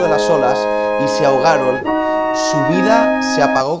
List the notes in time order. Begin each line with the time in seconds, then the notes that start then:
0.00 G#3 D#4 C5 G#5
1.83 D#4 F#4 D#5 A#5
2.72 C4 D#4 G#5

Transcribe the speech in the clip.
de las olas y se ahogaron. Su vida se apagó